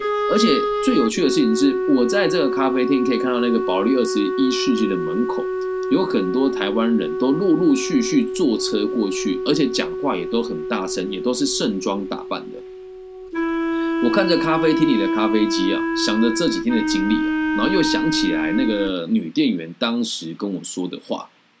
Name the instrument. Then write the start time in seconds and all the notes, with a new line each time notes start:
clarinet
0.00 G#4
1.11 F#4
13.32 E4
16.67 D#4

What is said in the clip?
而且最有趣的事情是，我在这个咖啡厅可以看到那个保利二十一世纪的门口，有很多台湾人都陆陆续续坐车过去，而且讲话也都很大声，也都是盛装打扮的。我看着咖啡厅里的咖啡机啊，想着这几天的经历哦，然后又想起来那个女店员当时跟我说的话。